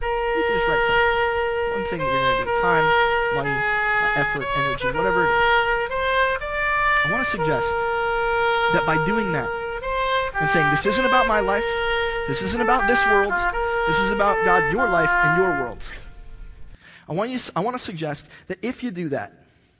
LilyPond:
\new Staff \with { instrumentName = "oboe" } { \time 4/4 \tempo 4 = 122 ais'1 | c''4 ais'2 gis'4~ | gis'4 cis''8. b'16 ais'2 | c''4 d''2 ais'4~ |
ais'1 | c''4 g'4 c''4 ais'4~ | ais'4. a'8 g'4 f'8 ais'8~ | ais'4 a'4 f'2 | }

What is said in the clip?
you can just write something. One thing that you're going to do time, money, uh, effort, energy, whatever it is. I want to suggest that by doing that and saying, this isn't about my life, this isn't about this world, this is about God, your life, and your world. I want, you, I want to suggest that if you do that,